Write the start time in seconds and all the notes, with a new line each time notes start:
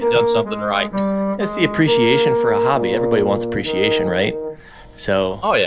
0.00 A#3
0.43 G#3
0.91 G3
1.38 G#3
1.85 A#3
2.72 A#2
3.63 D#3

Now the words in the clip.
you've done something right. It's the appreciation for a hobby. Everybody wants appreciation, right? So, Oh, yeah.